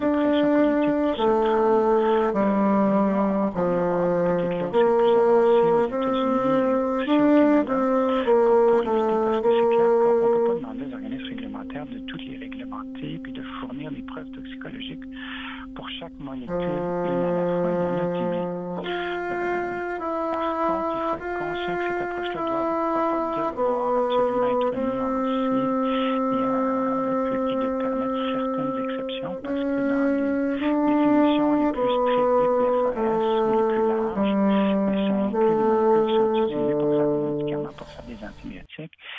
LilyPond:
\new Staff \with { instrumentName = "bassoon" } { \time 4/4 \tempo 4 = 51 d'4 a4 g4 f4 | ais4 c'4 d'8 c'8 ais8 a8 | ais4 c'2.~ | c'2 f2 |
f'4 e'4 f'4 e'4 | b4 c'2.~ | c'4 cis'4 d'4 b4 | a4 g4 a4 d4 | }